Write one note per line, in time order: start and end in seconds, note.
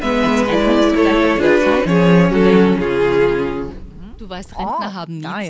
0.00 0.93 G#3
0.00 0.48 B3
0.00 0.92 B4
0.00 0.46 E5
0.50 1.39 E4
0.50 0.95 D5
0.94 1.37 A3
0.94 1.40 A4
0.94 1.41 C#5
1.37 1.82 D4
1.37 1.60 F4
1.37 1.60 G#4
1.37 1.86 B4
1.60 1.83 F#4
1.84 2.30 F3
1.84 3.68 C#4
1.84 2.30 G#4
1.84 2.32 C#5
2.30 2.76 F#3
2.30 2.76 F#4
2.30 2.78 A4
2.78 3.69 C#3
2.78 3.70 F4
2.78 3.70 G#4